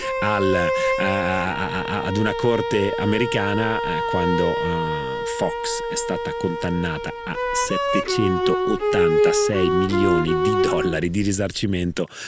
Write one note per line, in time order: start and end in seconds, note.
0.00 1.46 C5
1.48 7.33 A#4
7.33 7.69 B4
7.69 8.05 C#5
8.06 8.79 F#4
8.79 9.53 G#4
9.53 9.89 F#4
9.91 10.26 F4
10.26 10.99 F#4